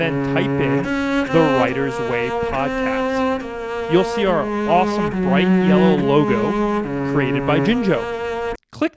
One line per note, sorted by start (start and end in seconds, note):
0.00 0.84 C#3
0.84 1.27 C#4
1.27 1.68 C4
1.68 2.54 A#3
2.55 3.40 C4
3.40 4.26 A#3
4.26 5.12 G#3
5.12 5.97 F#3
6.00 6.84 G#3
6.84 7.70 C#3
7.70 8.56 A#3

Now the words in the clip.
then type in the Writer's Way podcast. You'll see our awesome bright yellow logo created by Jinjo. Click